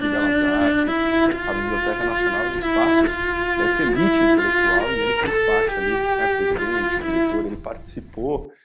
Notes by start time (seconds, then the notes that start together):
0.00 D4
0.87 E4
1.31 F4
2.61 E4
3.06 F4
3.95 E4
4.38 F4
4.80 A#4
5.26 A4
5.68 G4
6.57 F4
7.01 E4